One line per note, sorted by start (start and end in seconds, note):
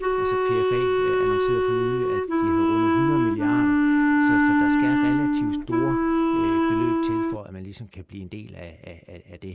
0.00 2.26 F#4
2.27 3.37 E4
3.37 5.63 D4
5.69 7.36 E4